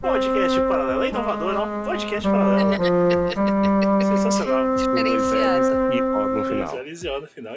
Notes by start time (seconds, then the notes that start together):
0.02 C4
1.11 G#3
2.22 G3
2.77 F3
3.35 G3
4.43 C4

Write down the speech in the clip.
Podcast paralelo, é inovador, ó. Podcast paralelo. Sensacional. Com dois L's e O no final. Visualizou no final.